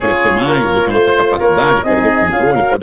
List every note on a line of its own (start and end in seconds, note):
0.00 0.47 C#4
0.00 1.83 F4
0.00 0.45 G#4
0.00 0.92 C#5
0.46 0.91 A#3
0.46 0.89 A#4
0.89 1.37 A3
0.89 1.35 C5
0.89 1.38 C5
1.39 1.83 A#3
1.39 1.85 A#4
1.39 1.83 C#5
1.83 2.29 C4
1.83 2.29 D#4
1.83 2.54 G#4
1.83 2.29 D#5
2.31 2.77 C#4
2.31 2.54 F4
2.31 2.77 F5
2.54 2.77 F#4
2.54 2.77 A#4